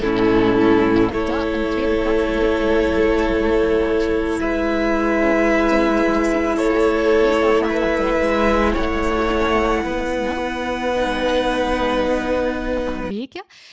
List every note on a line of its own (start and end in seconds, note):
0.00 1.09 A2
0.00 1.11 C#4
0.00 1.12 E4
0.00 1.09 A4
1.12 4.39 A3
1.12 10.94 E4
1.12 4.39 A4
1.12 4.40 C#5
4.40 6.56 G#3
4.40 6.55 B4
4.40 6.57 E5
6.55 8.20 A3
6.55 7.64 A4
6.55 7.63 C#5
7.63 8.72 B4
7.63 8.72 E5
8.20 8.75 G#3
8.72 9.84 A3
8.72 9.81 C#5
8.72 13.11 F#5
9.84 13.11 B3
9.84 13.11 B4
10.95 13.11 D#4